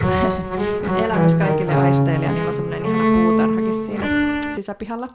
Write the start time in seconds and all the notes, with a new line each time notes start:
0.01 F#3
0.57 G#3
0.86 F#3
1.15 E3
1.43 D#3
1.70 C#3
2.27 G#3
2.84 A3
4.02 D4